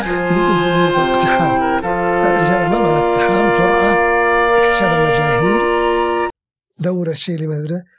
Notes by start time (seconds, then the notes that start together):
0.00 F3 F4 C5 G#5
0.93 C3 G5
1.37 E4
1.60 A#4
1.81 F3 F4 A4 F5
2.69 A#3 D5
4.50 A#4
5.41 F4 A#5